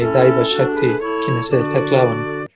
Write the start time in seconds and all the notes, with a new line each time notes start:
0.00 A3 C#4 E4 A4
0.50 D4 F#4
0.73 G#4 B4
0.98 E4 A4 C#5
1.48 D3 F#4 D5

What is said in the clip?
y Daiva Shakti, quienes se destacaban